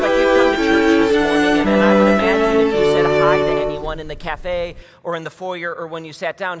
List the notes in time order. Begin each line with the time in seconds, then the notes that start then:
0.00 E4 G4 B4 G5
0.55 C#4 E4 A4
1.09 D4 F#5
1.63 G3 B4 E5
2.17 A3 C#4 A4
2.71 D3 F#4 D5